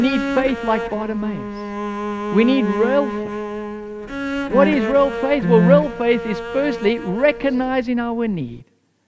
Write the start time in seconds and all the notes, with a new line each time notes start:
0.00 C#4
0.48 A#3
0.90 G#3
4.08 C#4
4.50 G3
4.74 A3
4.95 A#3
5.41 F3
5.82 A#3